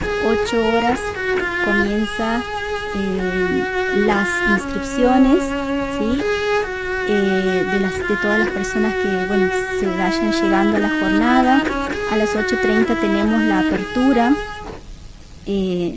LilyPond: \new Staff \with { instrumentName = "cello" } { \time 4/4 \tempo 4 = 131 gis'4 ais'4 gis'8 fis'8 f'4 | gis'2. fis'4~ | fis'4 f'4 cis'2~ | cis'4. gis'4 fis'4.~ |
fis'4. f'4 fis'4.~ | fis'4. e'2 dis'8~ | dis'8 e'8 dis'8 cis'8 gis'4 fis'4 | e'4 dis'4 gis'2 | }